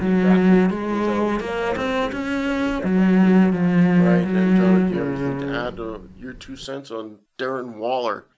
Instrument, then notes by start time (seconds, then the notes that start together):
cello
0.00 F#3
0.70 G#3
1.40 A#3
1.76 C4
2.11 C#4
2.83 F#3
3.52 F3
4.24 F#3
4.92 C#3